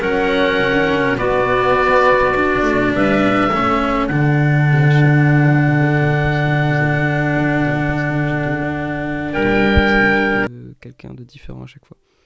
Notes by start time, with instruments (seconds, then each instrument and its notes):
0.00 double bass F#3, cello C#4, clarinet A#4, oboe F#5
1.17 cello B3, double bass B3, clarinet F#4, oboe D5
2.34 cello D4
2.62 double bass A3
2.92 double bass G3, clarinet B4, oboe E5
3.51 double bass A3, cello C#4, clarinet A4
4.07 double bass D3, cello D4, oboe F#5
9.32 double bass G3, clarinet A#4, oboe G5